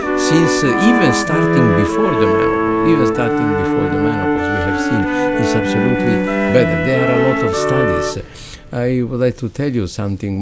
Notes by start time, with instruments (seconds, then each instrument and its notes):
0.00 cello B3, clarinet D4 F#4, trumpet D5
0.63 cello G#3, clarinet B3 E4
1.25 cello E3, clarinet E4 G#4
1.85 cello A3, clarinet A4, trumpet C#5
2.53 cello A2
3.13 cello D3, clarinet D4, trumpet F#5
4.38 cello D4
4.71 cello C#4
5.03 cello B3, clarinet B4
5.32 cello A3
5.64 cello G3
5.98 cello F#3
6.24 cello G3, trumpet E5
6.56 cello E3
6.88 cello A3, clarinet C#4 A4
7.52 cello D3, clarinet F#4, trumpet D5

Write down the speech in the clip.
since uh, even starting before the menopause, even starting before the menopause, we have seen is absolutely better. There are a lot of studies. I would like to tell you something.